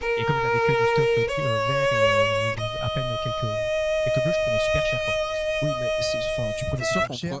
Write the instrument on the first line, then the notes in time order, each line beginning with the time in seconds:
violin
0.01 A#4
1.28 C#5
2.57 D#5
6.80 E5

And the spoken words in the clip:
Et comme j'avais que du stuff euh, vert et euh, à peine quelques, quelques bleus, je prenais super cher, quoi. Oui, mais c'est- enfin, tu prenais C'est sûr super qu'on cher.